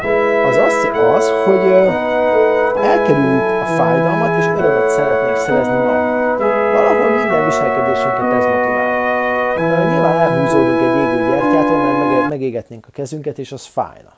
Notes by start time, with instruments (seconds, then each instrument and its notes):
0.00 tuba G#3, trombone E4, horn B4, trumpet E5
0.93 tuba A3, horn C#5, trumpet F#5
1.84 tuba B3, trombone D#4, horn B4
2.31 tuba A3
2.76 tuba G#3, trombone E4, trumpet G#5
3.20 tuba F#3, horn A4
3.65 tuba E3, horn B4
4.12 horn G#4
4.57 tuba A3, horn C#5, trumpet F#5
5.47 tuba B3, trombone D#4, horn B4
6.38 tuba G#3, trombone G#4, trumpet E5
7.29 tuba A#3, trombone F#4, horn C#5
8.20 tuba B3, horn B4, trumpet D#5
9.55 tuba E3, trombone E4, trumpet G#5
10.49 tuba E4
11.39 tuba D4, trombone F4